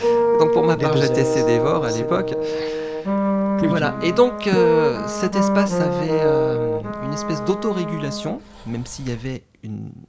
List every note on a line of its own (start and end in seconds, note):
0.00 0.76 A#3
0.76 3.04 D#3
3.04 3.80 G3
3.81 4.53 G#3
4.53 4.91 A#3
4.93 5.31 G#3
5.31 5.68 G3
5.68 6.06 F3
6.06 6.81 D#3
6.82 8.34 G#3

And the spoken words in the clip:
Donc pour ma part, D2S, j'étais Cédévore à l'époque. Et voilà. Et donc euh, cet espace avait euh, une espèce d'autorégulation, même s'il y avait une,